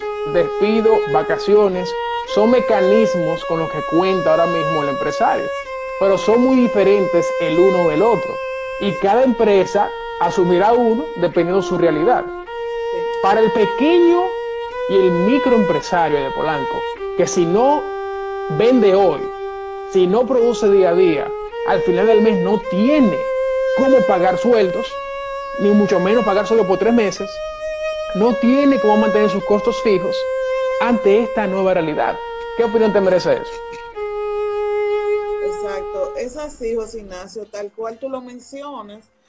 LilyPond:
\new Staff \with { instrumentName = "violin" } { \time 4/4 \tempo 4 = 53 gis'4. ais'8 c''4 cis''4~ | cis''4 c''2. | ais'2 f'4 ais'4~ | ais'4 b'4 ais'4 g'4~ |
g'2 gis'4 ais'4 | c''2 cis''2 | dis''4 cis''4 c''2 | ais'2 gis'2 | }